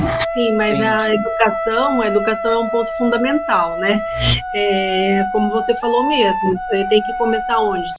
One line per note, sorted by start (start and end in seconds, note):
0.00 4.34 E5
4.35 5.80 F#5
5.80 6.52 A5
6.54 7.96 F#5